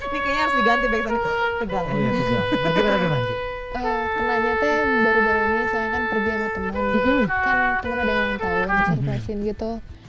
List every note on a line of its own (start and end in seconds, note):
0.00 1.08 C#5
1.08 1.63 A#4
1.68 3.83 B4
3.83 6.72 A4
6.74 7.27 B4
7.27 7.82 F#4
7.84 8.39 B4
8.39 8.66 A4
8.67 8.95 G4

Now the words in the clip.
Ini kayaknya harus diganti backsoundnya tegang Oh ya. iya tegang. Nah gimana gimana sih? eh, kenanya teh baru-baru ini soalnya kan pergi sama teman Mm-mm. kan teman ada yang ulang tahun surprisein gitu